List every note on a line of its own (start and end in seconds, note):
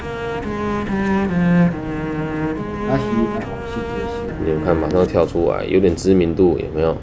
0.00 0.43 A#3
0.43 0.86 G#3
0.88 1.29 G3
1.29 1.71 F3
1.71 2.56 D#3
2.56 3.41 G#3
3.43 4.29 A#3
4.30 5.15 D#3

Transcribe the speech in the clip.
啊是啊吼，是这个是啊，你们看，马上跳出来，有点知名度，有没有？